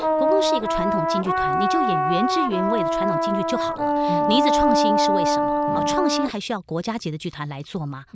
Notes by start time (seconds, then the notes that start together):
0.00 D#4
0.61 E4
1.26 F#4
2.51 E4
3.77 D4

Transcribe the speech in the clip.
国光是一个传统京剧团，你就演原汁原味的传统京剧就好了。嗯、你一直创新是为什么？啊、嗯，创新还需要国家级的剧团来做吗？